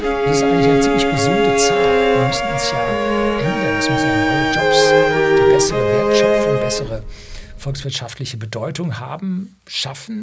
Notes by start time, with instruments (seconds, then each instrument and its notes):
0.00 cello C#4, viola C#4, violin G#4 F5
1.13 viola G#4, violin C#5
1.74 cello C4
2.30 cello A#3, viola A#4
2.88 cello G#3
3.42 cello D#4, violin G5
4.55 cello D#3, viola G#4, violin C5
5.10 viola G4, violin A#4
5.70 cello G#3, viola G#4, violin C5 D#5